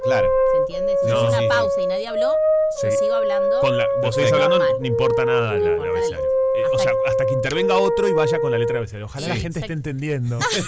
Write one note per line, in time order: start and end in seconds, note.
0.00 0.68 C5
0.70 2.06 C#5
2.07 2.75 D#5
2.75 4.11 C#5
4.11 4.79 C5
4.80 5.48 A#4
5.48 5.79 G#4
5.79 6.13 A#4
6.15 7.51 C5
7.51 8.88 A#4